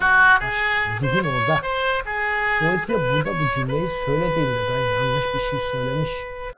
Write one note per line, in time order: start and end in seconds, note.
0.00 0.39 F#4
0.39 1.00 G#4
1.02 1.22 C5
1.22 1.62 C#5
1.62 2.03 C5
2.05 2.87 G#4
2.88 3.24 B4
3.24 3.65 C#5
3.68 6.53 B4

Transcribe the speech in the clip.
yani başka. Zihin orada. Dolayısıyla burada bu cümleyi söylediğimde ben yanlış bir şey söylemiş